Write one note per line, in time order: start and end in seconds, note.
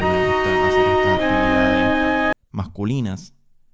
0.00 1.18 D#4
0.00 1.17 F#4
0.00 2.33 D#5
0.00 1.18 A#5
1.17 2.33 C4
1.17 2.33 D#4
1.17 2.33 G#5